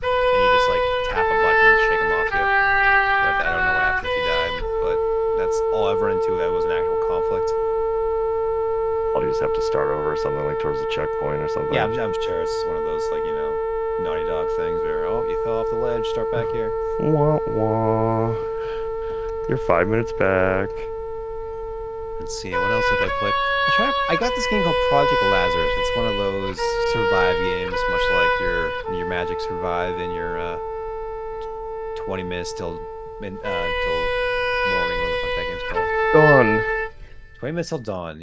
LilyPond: \new Staff \with { instrumentName = "oboe" } { \time 4/4 \tempo 4 = 52 b'4 a'4 g'4 fis'8 b'8 | a'1~ | a'1~ | a'1~ |
a'2.~ a'8 b'8 | cis''4 b'2 ais'4 | b'4 a'2.~ | a'4 b'2 a'4 | }